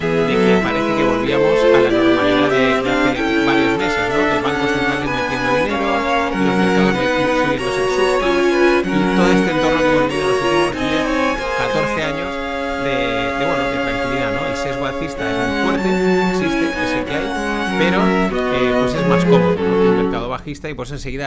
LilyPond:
<<
  \new Staff \with { instrumentName = "violin" } { \time 4/4 \tempo 4 = 95 e''2 c''4 d''4 | e''8 f''8 g''4 f''8 e''8 fis''4 | gis''4 f''4 fis''2 | ais''4 gis''4 fis''2 |
ais''4 gis''2 f''4~ | f''1 | fis''4 a''4 gis''4 fis''4~ | fis''8 e''8 dis''4 cis''8 b'8 a'4 | }
  \new Staff \with { instrumentName = "violin" } { \time 4/4 gis'8 a'8 b'4 a'4 g'4~ | g'4 a'2. | b'4 cis''4 ais'4 b'4 | cis''4. b'8 ais'4 b'4 |
cis''4 dis''8 cis''8 c''4 cis''4~ | cis''1~ | cis''1 | ais'4 fis'4 gis'4 fis'4 | }
  \new Staff \with { instrumentName = "viola" } { \time 4/4 b4 e'4. f'8 e'8 d'8 | c'8 d'8 e'4 d'2~ | d'4 cis'2 dis'4 | fis'4 f'4 cis'4 dis'4 |
fis'8 f'8 dis'4 gis'2~ | gis'1 | cis'4 fis'4 e'8 dis'8 cis'4~ | cis'4 b4 gis4 cis'4 | }
  \new Staff \with { instrumentName = "cello" } { \time 4/4 e8 fis8 gis4 a4 b4 | c'4 cis'4 d'4 cis'4 | b4 ais4 fis4 b4 | ais8 b8 cis'4 fis4 b4 |
ais4 c'4 ais8 gis8 cis'4~ | cis'1 | a8 gis8 fis4 cis'8 b8 ais8 gis8 | fis4 b4 f4 fis4 | }
>>